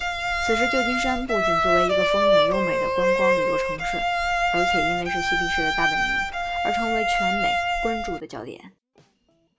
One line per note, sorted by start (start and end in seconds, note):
0.00 1.25 F5
1.28 1.89 E5
1.89 2.51 D5
2.51 3.78 C5
3.79 5.04 F5
5.04 6.31 G5
6.32 8.20 F5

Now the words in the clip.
此时，旧金山不仅作为一个风景优美的观光旅游城市，而且因为是嬉皮士的大本营，而成为全美关注的焦点。